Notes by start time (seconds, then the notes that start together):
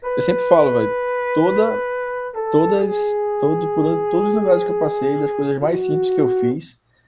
0.02 B4
2.34 A4
2.79 G#4
5.62 F#4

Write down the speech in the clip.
Eu sempre falo, velho, toda, todas, todo, por todos os lugares que eu passei, das coisas mais simples que eu fiz